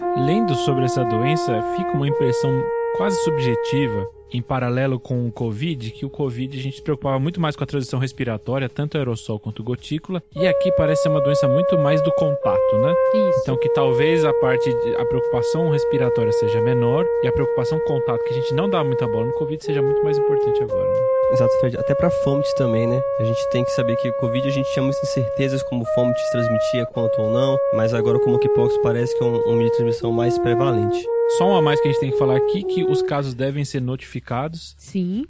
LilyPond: \new Staff \with { instrumentName = "horn" } { \time 4/4 \tempo 4 = 58 f'2 ais'2 | gis'1~ | gis'2 cis''2 | c''4 ais'2.~ |
ais'2. gis'4 | c''4 cis''2.~ | cis''4 dis''4 cis''4 gis'4 | ais'4 f'4 ais'4 gis'8 fis'8 | }